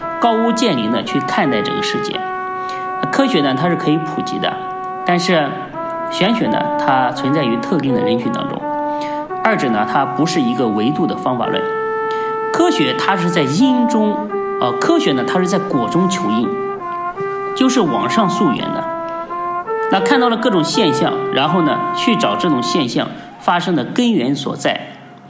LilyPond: \new Staff \with { instrumentName = "trombone" } { \time 4/4 \tempo 4 = 84 e'4. fis'8 gis'4 fis'4~ | fis'1 | e'4 d'4 cis'4 b8 cis'8 | d'4 fis'2. |
a'2. d'4 | g'2 f'4 g'8 f'8 | g'4 f'4 e'4 f'8 a'8 | ais'8 e'8 a'8 g'8 f'2 | }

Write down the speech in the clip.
高屋建瓴的去看待这个世界。科学呢，它是可以普及的，但是玄学呢，它存在于特定的人群当中，二者呢，它不是一个维度的方法论。科学它是在因中，呃，科学呢，它是在果中求因。就是往上溯源的，那看到了各种现象，然后呢去找这种现象发生的根源所在。